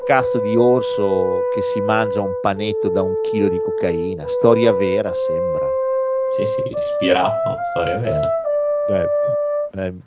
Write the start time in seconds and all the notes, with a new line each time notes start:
0.00 B4
2.54 A4
4.21 B4
5.04 C5
6.73 D5
7.16 E5
7.57 F5
8.03 E5
8.44 D5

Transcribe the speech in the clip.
cazzo di orso che si mangia un panetto da un chilo di cocaina. Storia vera, sembra. Sì, sì, ispirato a una storia vera. Cioè, eh,